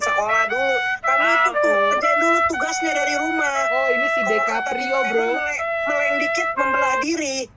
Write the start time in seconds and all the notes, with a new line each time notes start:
0.00 D5
0.28 E5
0.49 F#5
1.02 E5
1.53 D5
2.02 E5
2.52 F#5
3.53 E5
4.53 F#5
5.57 E5
6.56 C5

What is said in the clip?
Sekolah dulu. Kamu itu tuh kerjain dulu tugasnya dari rumah. Oh ini si kata DeCaprio Dita bro. Meleng, meleng dikit membelah diri.